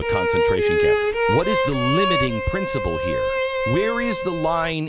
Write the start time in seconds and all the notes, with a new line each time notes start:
0.01 A#4
0.57 G#4
1.12 A#4
1.42 C5
1.72 C#5
2.28 C5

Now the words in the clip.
a concentration camp? What is the limiting principle here? Where is the line